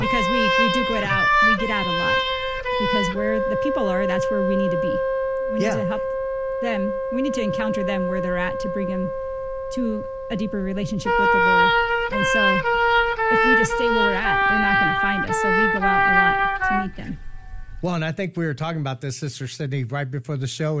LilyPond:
\new Staff \with { instrumentName = "oboe" } { \time 4/4 \tempo 4 = 114 c''2 d''4 c''4~ | c''4 b'4 c''2~ | c''1~ | c''1~ |
c''1~ | c''4 ais'2 c''4 | ais'4 a'4 ais'4 g'4~ | g'4 a'4 g'4. fis'8 | }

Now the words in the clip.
Because we, we do get out, we get out a lot. Because where the people are, that's where we need to be. We need Yeah. to help them. We need to encounter them where they're at to bring them to a deeper relationship with the Lord. And so if we just stay where we're at, they're not going to find us. So we go out a lot to meet them. Well, and I think we were talking about this, Sister Sydney, right before the show.